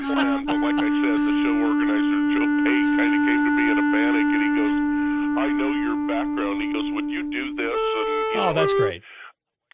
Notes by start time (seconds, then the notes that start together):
0.00 C#4
0.42 D4
7.71 A4
8.56 G4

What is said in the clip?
planned, but like I said, the show organizer Joe Pate kind of came to me in a panic, and he goes, "I know your background." He goes, "Would you do this?" And you oh, know, that's I'm- great.